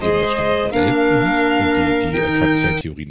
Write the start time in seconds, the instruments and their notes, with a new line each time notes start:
0.00 tuba G#3, clarinet G#4, viola C5, violin D#5
0.71 tuba A#3, clarinet D4, viola A#4, violin F5
2.12 tuba D#3, clarinet D#4, violin G5